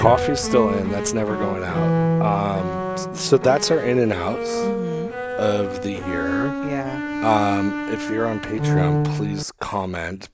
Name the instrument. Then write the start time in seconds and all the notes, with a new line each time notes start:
double bass
0.02 B3
0.42 A3
0.86 G#3
1.28 F#3
1.73 E3
2.57 F#3
3.46 G#3
4.28 A#3
5.10 B3
6.00 C#4
6.85 D4
8.58 D3